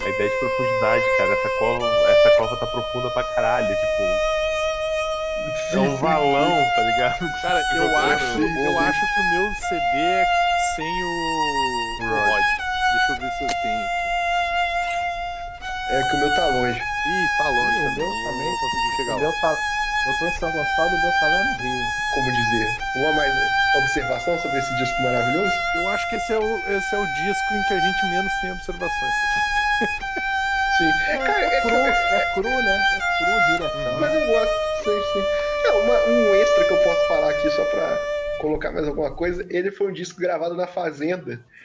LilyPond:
\new Staff \with { instrumentName = "violin" } { \time 4/4 \tempo 4 = 50 c''4. d''8 dis''2~ | dis''4 f''4 fis''4 gis''4 | f''4 ais''4 gis''8 fis''8 f''4~ | f''4 fis''4 gis''4 ais''4 |
gis''4 g''4 gis''4 g''4 | f''2 g''2 | gis''4 g''4 f''4 g''8 f''8 | dis''4 d''2. | }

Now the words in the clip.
A ideia de profundidade, cara. Essa cova, essa cova tá profunda pra caralho. Tipo, é Sim, um sim. valão, tá ligado? Cara, eu Jogando. acho, Sim, eu sim. acho que o meu CD é sem o, O o Rod. Rod. Deixa eu ver se eu tenho aqui. É que o meu tá longe. Ih, tá longe o também. meu não também. vou conseguir chegar O lá. meu tá... Eu tô em São Gonçalo, o meu tá lá no Rio. Como dizer? Uma mais observação sobre esse disco maravilhoso? Eu acho que esse é, o, esse é o disco em que a gente menos tem observações pra fazer. Sim. É, Cara, é é cru, eu- é cru, né? É cru, diretão. Mas eu gosto, sim, sim. É, uma- um extra que eu posso falar aqui só pra colocar mais alguma coisa, ele foi um disco gravado na fazenda